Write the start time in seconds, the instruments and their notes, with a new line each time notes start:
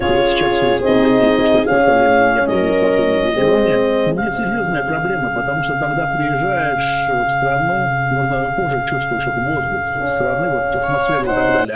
0.00 tuba C#4, horn F4, viola G#4, clarinet C#5
0.80 tuba C4, horn D#4, clarinet D#5
1.66 tuba C#4, horn C#4, clarinet F5
2.47 tuba F#3, viola A#4, clarinet D#5
3.33 tuba G#3, horn C4, viola G#4
4.16 tuba C#3, horn C#4, clarinet F5
9.99 tuba C#4
10.82 viola C#5
11.25 horn D#4, viola C5, clarinet F#5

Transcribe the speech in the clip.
И вот сейчас в связи с пандемией, то, что я столько времени не был ни в Баку, ни в Ереване, у меня серьезные проблемы, потому что когда приезжаешь в страну, нужно кожей чувствуешь вот воздух страны, вот атмосферу и так далее.